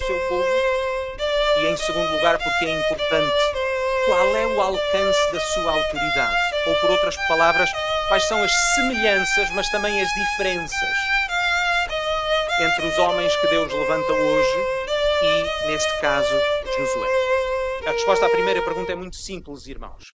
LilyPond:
\new Staff \with { instrumentName = "violin" } { \time 4/4 \tempo 4 = 101 c''2 d''4 dis''4 | f''8 dis''8 d''4 c''2 | d''4 dis''4 f''4 d''4 | g''4 dis''4 f''4 g''4 |
gis''2 g''4 f''4 | dis''4 f''8 dis''8 d''4 c''4~ | c''4 d''4 dis''4 d''4 | c''2 ais'2 | }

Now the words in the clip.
seu povo? E em segundo lugar, porque é importante, qual é o alcance da sua autoridade? Ou por outras palavras, quais são as semelhanças, mas também as diferenças entre os homens que Deus levanta hoje e, neste caso, Josué? A resposta à primeira pergunta é muito simples, irmãos,